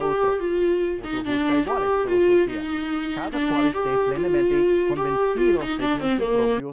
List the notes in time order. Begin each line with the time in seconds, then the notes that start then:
0.00 G4
0.39 F4
1.04 D#4
1.24 D4
1.67 G4
2.07 F4
2.47 D#4
3.32 D4
3.73 G4
4.16 F4
4.96 G4
5.37 F4
5.61 D#4
5.79 D4
5.99 C4
6.19 A#3